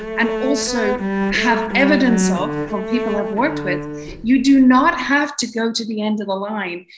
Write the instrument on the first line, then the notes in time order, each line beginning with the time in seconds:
cello
0.00 A3
0.66 B3
0.99 G3
1.35 A3
1.71 G3
2.03 F#3
2.38 D3
2.68 A3
3.39 D3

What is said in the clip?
and also have evidence of from people I've worked with, you do not have to go to the end of the line.